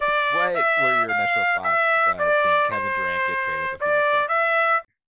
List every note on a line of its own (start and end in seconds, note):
0.00 0.53 D5
0.54 1.08 E5
1.08 1.62 F5
1.63 2.17 E5
2.18 2.71 D5
2.71 3.79 C5
3.80 4.28 D5
4.28 4.82 E5